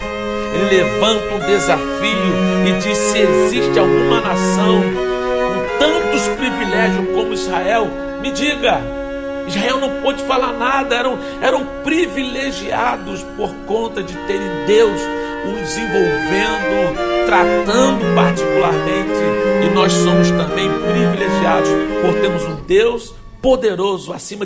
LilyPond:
<<
  \new Staff \with { instrumentName = "violin" } { \time 4/4 \tempo 4 = 85 dis''2 f''8 dis''4.~ | dis''4 cis''2 dis''4 | f''4 fis''4 gis''2~ | gis''1~ |
gis''1~ | gis''2 g''2 | f''4 dis''8 cis''8 c''8 cis''8 c''4 | d''4 dis''4 cis''4 c''4 | }
  \new Staff \with { instrumentName = "violin" } { \time 4/4 c''2 cis''2 | c''4 gis'4 ais'4 b'4~ | b'4 ais'4 cis''2~ | cis''1~ |
cis''1 | ais'2~ ais'8 a'8 ais'8 c''8 | d''8 c''8 ais'8 gis'8 g'4 gis'4~ | gis'4 g'8 gis'8 ais'8 g'8 gis'4 | }
  \new Staff \with { instrumentName = "viola" } { \time 4/4 gis'2. ais'4 | gis'8 fis'8 f'4 fis'2 | gis'4 cis'8 fis'4. f'4~ | f'1~ |
f'1~ | f'2. dis'4 | f'4 ais4 dis'2 | f'4 ais4 dis'2 | }
  \new Staff \with { instrumentName = "cello" } { \time 4/4 gis2 cis'4 fis4 | gis4 cis4 fis4 b4 | ais8 gis8 ais8 fis8 cis'2~ | cis'1~ |
cis'1 | d'2 dis'2 | ais8 gis8 g8 f8 dis4 gis8 g8 | f4 dis8 f8 g8 dis8 gis4 | }
>>